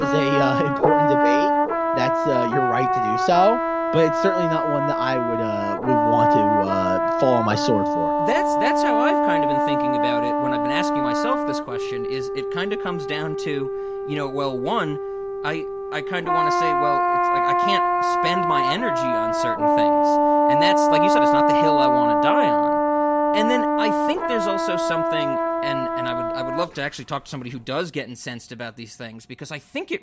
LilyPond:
\new Staff \with { instrumentName = "trombone" } { \time 4/4 \tempo 4 = 72 cis'4 d'4 e'4 fis'4 | e'2. d'4 | e'4 d'2.~ | d'2 g'2~ |
g'2.~ g'8 f'8~ | f'2~ f'8 e'4 d'8~ | d'1~ | d'4 e'2. | }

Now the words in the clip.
is a uh, important debate that's uh, your right to do so but it's certainly not one that I would uh would want to uh fall on my sword for. That's that's how I've kind of been thinking about it when I've been asking myself this question. Is it kind of comes down to, you know, well, one, I I kind of want to say, well, it's like I can't spend my energy on certain things, and that's like you said, it's not the hill I want to die on. And then I think there's also something, and and I would I would love to actually talk to somebody who does get incensed about these things because I think it